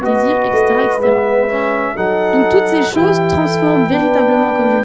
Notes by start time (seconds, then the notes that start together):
0.00 B3 F#4 B4 D#5
0.51 A3
0.97 G#3 B3 E5
1.48 C#4
1.95 F#3 D#4 A4 F#5
2.92 E3 E4 G4 G5
3.41 A4
3.88 B3 D4 B4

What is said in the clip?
désirs, etc. etc. Donc toutes ces choses transforment véritablement, comme je le